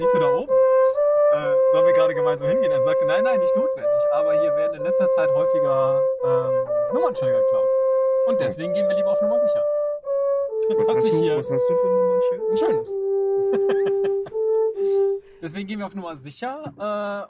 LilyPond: \new Staff \with { instrumentName = "horn" } { \time 4/4 \tempo 4 = 126 b'4 c''4 d''4 c''4~ | c''8 b'8 c''2. | d''2 c''2~ | c''4 b'8 c''8 d''8 b'8 c''4~ |
c''2 d''2~ | d''4 cis''4 a'2 | b'2 a'4 g'4~ | g'2 a'4 g'4 | }